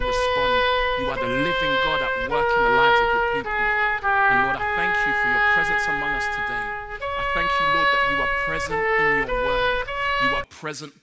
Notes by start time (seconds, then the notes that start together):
0.00 B4
1.15 C5
2.29 A#4
3.44 G#4
4.02 G4
4.58 G#4
7.00 C#5
8.69 A4
9.27 B4
9.86 C#5